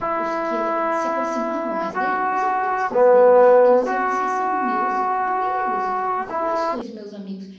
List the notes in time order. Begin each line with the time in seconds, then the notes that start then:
0.00 E4
1.94 F#4
2.93 B3
3.85 F#4
6.29 E4